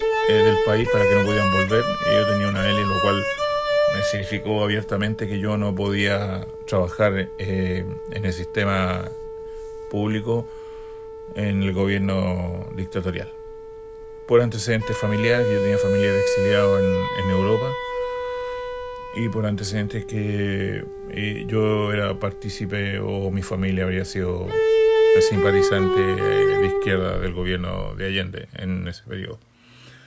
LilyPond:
\new Staff \with { instrumentName = "violin" } { \time 4/4 \tempo 4 = 71 a'4 b'8 cis''8 d''4 cis''4 | d''4 a'2.~ | a'1~ | a'1~ |
a'4. b'2~ b'8~ | b'2. g'4~ | g'1~ | g'4 a'4 g'8 fis'8 g'4 | }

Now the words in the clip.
eh, del país para que no podían volver. Y yo tenía una L, lo cual me significó abiertamente que yo no podía trabajar eh, en el sistema público en el gobierno dictatorial. Por antecedentes familiares, que yo tenía familiares exiliados en, en Europa, y por antecedentes que eh, yo era partícipe o mi familia habría sido simpatizante eh, de izquierda del gobierno de Allende en ese periodo.